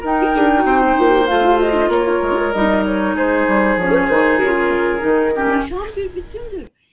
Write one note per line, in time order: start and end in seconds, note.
0.00 0.34 D#4
0.00 1.27 D#4
0.00 0.62 A#4
0.00 1.26 G5
0.34 0.64 D4
0.64 0.95 C4
0.64 1.90 C5
0.99 1.29 A#3
1.26 1.88 A3
1.26 2.52 F4
1.26 1.58 F5
1.59 1.90 D#5
1.88 2.19 A#3
1.88 3.15 A#4
1.88 2.51 C#5
2.22 2.53 G#3
2.51 3.14 G3
2.51 3.79 D#4
2.51 2.83 D#5
2.85 3.16 C#5
3.14 3.46 G#3
3.14 5.34 G#4
3.14 3.79 C5
3.47 3.76 G3
3.76 4.07 F3
3.76 4.11 C#4
3.76 4.07 C#5
4.07 4.40 D#3
4.07 4.42 D#4
4.07 4.38 C5
4.38 5.02 C#3
4.38 4.99 F4
4.38 5.63 A#4
4.99 5.65 D#3
4.99 5.30 D#4
5.35 5.67 C#4
5.35 5.66 G4